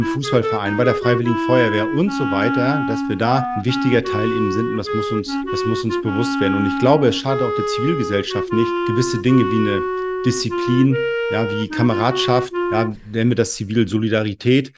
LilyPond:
\new Staff \with { instrumentName = "clarinet" } { \time 4/4 \tempo 4 = 149 e'8 gis'8 a'8 dis'8 gis'8 fis'8 e'4~ | e'4 cis'2. | b4 cis'4 fis'2 | gis'4 cis'8 fis'4 f'8 cis'4~ |
cis'2 gis'2~ | gis'8 fis'8 f'2 fis'4~ | fis'2 f'4 ais'4~ | ais'4 dis'8 f'8 fis'4 f'4 | }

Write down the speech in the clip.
im Fußballverein, bei der Freiwilligen Feuerwehr und so weiter, dass wir da ein wichtiger Teil eben sind und das muss uns, das muss uns bewusst werden. Und ich glaube, es schadet auch der Zivilgesellschaft nicht, gewisse Dinge wie eine Disziplin, ja, wie Kameradschaft, ja, nennen wir das Zivilsolidarität,